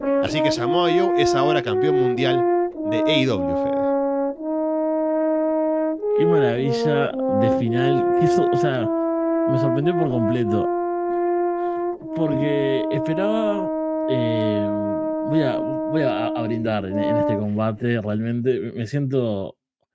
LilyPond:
\new Staff \with { instrumentName = "horn" } { \time 4/4 \tempo 4 = 110 cis'8 dis'8 f'2 fis'4 | f'4 dis'4 cis'2 | dis'2. gis'4 | ais4 c'4 f'2 |
e'2 f'8 e'8 f'4~ | f'2 dis'2~ | dis'1~ | dis'2. d'4 | }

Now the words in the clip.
Así que Samoa Joe es ahora campeón mundial de AEW, Fede. Qué maravilla de final. o sea, me sorprendió por completo. Porque esperaba. Eh, voy a, voy a, brindar en, este combate. Realmente me siento